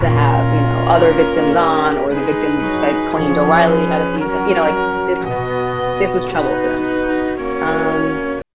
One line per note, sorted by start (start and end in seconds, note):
0.00 1.05 A#2
0.00 2.09 C#4
0.00 1.55 F4
0.00 2.09 A#4
1.05 2.09 A#3
1.55 2.08 G4
2.09 2.61 G#3
2.09 3.16 D#4
2.09 4.21 G#4
2.09 3.15 B4
2.61 3.14 F#3
3.16 4.18 F3
3.16 5.29 C#4
3.16 3.68 C#5
3.70 4.19 B4
4.18 5.24 F#3
4.18 8.42 F#4
4.18 5.24 A#4
5.25 6.30 B2
5.25 6.33 B3
5.25 6.30 D#5
6.32 7.37 B3
6.32 7.37 D#4
6.32 7.37 B4
7.37 8.42 A#3
7.37 8.42 C#4
7.37 8.42 C#5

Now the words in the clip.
to have you know other victims on or the victims that claimed O'Reilly had abused them. You know, like this this was trouble for them. Um,